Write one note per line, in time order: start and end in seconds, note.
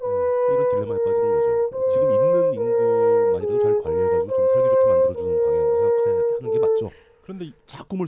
0.00 0.86 B4
0.86 1.71 A#4
1.72 2.56 C5
2.56 3.39 A#4
3.39 3.82 G#4
3.84 4.27 A#4
4.28 5.14 C5
5.14 6.43 A#4
6.43 6.86 A4